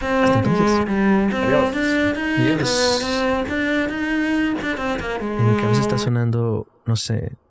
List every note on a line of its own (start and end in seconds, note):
0.01 0.43 C4
0.43 0.87 G#3
0.87 1.30 G3
1.31 1.73 C4
1.73 2.15 D4
2.15 2.58 D#4
2.61 3.01 B3
3.01 3.44 C4
3.48 3.89 D4
3.89 4.54 D#4
4.61 4.77 D4
4.77 4.99 C4
4.99 5.20 A#3
5.20 6.07 G#3